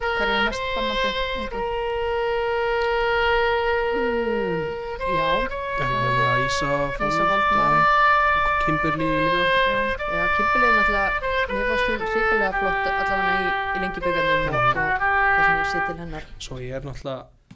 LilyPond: \new Staff \with { instrumentName = "oboe" } { \time 4/4 \tempo 4 = 120 ais'4 c''2 ais'4~ | ais'1~ | ais'2 c''4 cis''4~ | cis''2 d''2~ |
d''2 c''2 | d''2~ d''8 c''8 b'4 | a'4 g'2. | c''4 d''8 fis'8 g'2 | }